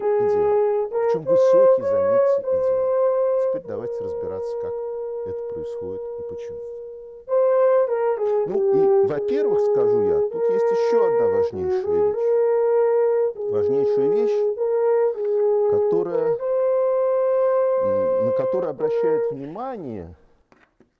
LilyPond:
\new Staff \with { instrumentName = "horn" } { \time 4/4 \tempo 4 = 99 gis'4. ais'8 c''4 cis''4 | c''2 ais'2~ | ais'1 | c''4 ais'8 gis'8 g'4 gis'4~ |
gis'4 ais'2 fis'8 gis'8 | ais'2 gis'2 | ais'4 gis'4. ais'8 c''4~ | c''2. ais'4 | }